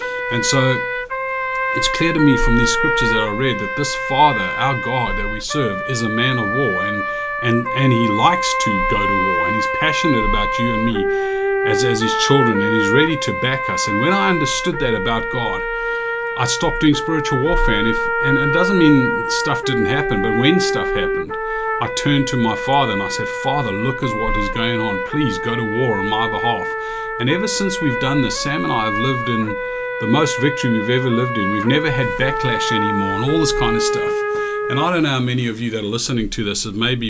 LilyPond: \new Staff \with { instrumentName = "trumpet" } { \time 4/4 \tempo 4 = 55 b'4 c''4 ais'4 c''4~ | c''4 d''2 c''4~ | c''2 g'4 a'8 ais'8 | c''4. ais'2 a'8 |
ais'2 g'4. a'8 | b'2 c''8 b'8 a'4~ | a'4 b'4 cis''4 b'4~ | b'8 cis''8 b'8 a'4 gis'4. | }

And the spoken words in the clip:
And so it's clear to me from these scriptures that I read that this Father, our God that we serve, is a man of war and and and he likes to go to war and he's passionate about you and me as as his children and he's ready to back us. And when I understood that about God, I stopped doing spiritual warfare. And if and, it doesn't mean stuff didn't happen, but when stuff happened, I turned to my father and I said, Father, look at what is going on. Please go to war on my behalf. And ever since we've done this, Sam and I have lived in the most victory we've ever lived in. We've never had backlash anymore and all this kind of stuff. And I don't know how many of you that are listening to this have maybe